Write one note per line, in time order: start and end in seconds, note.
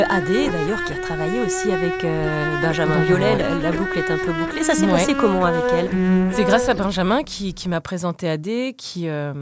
0.00 0.21 F4
0.21 0.43 F#4
0.48 0.69 G#4
0.69 0.91 F4
0.92 2.24 F#4
2.24 2.69 F4
2.72 3.17 F#4
3.17 3.40 B3
3.41 3.61 C#4
3.61 3.72 D#4
3.75 3.81 E4
3.81 4.27 F#4
4.27 4.49 E4
4.50 4.95 D#4
5.00 5.42 C#4
5.42 5.87 B3
5.91 6.31 F#3
6.31 6.76 B3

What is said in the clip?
Adé, d'ailleurs, qui a travaillé aussi avec Benjamin Violet, la, boucle est un peu bouclée. Ça s'est passé comment avec elle? C'est grâce à Benjamin qui, m'a présenté Adé, qui,